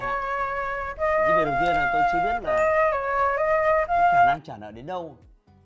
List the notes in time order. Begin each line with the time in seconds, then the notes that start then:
0.00 C#5
0.97 D#5
1.44 F5
2.43 D#5
2.92 C#5
3.37 D#5
3.87 F5